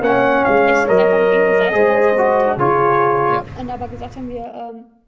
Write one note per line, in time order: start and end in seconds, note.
0.00 0.43 A#3
0.00 0.87 C#4
0.00 1.72 C#5
0.00 0.44 F#5
0.44 0.88 G#3
0.44 0.87 F5
0.87 1.73 F#3
0.87 1.71 A#4
0.87 2.58 D#5
1.71 2.56 G#3
1.71 2.13 G#4
1.71 2.56 C5
2.17 2.58 F#4
2.56 3.42 C#3
2.56 3.44 F4
2.56 3.42 G#4
2.56 3.43 C#5